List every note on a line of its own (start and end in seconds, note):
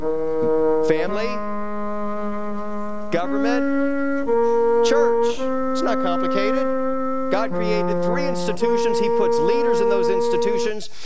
0.00 1.06 D#3
1.06 3.20 G#3
3.21 4.26 C#4
4.26 5.33 A#3
5.36 7.50 C4
7.50 8.57 F3
8.59 10.70 A#3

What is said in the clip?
family, government, church. It's not complicated. God created three institutions. He puts leaders in those institutions.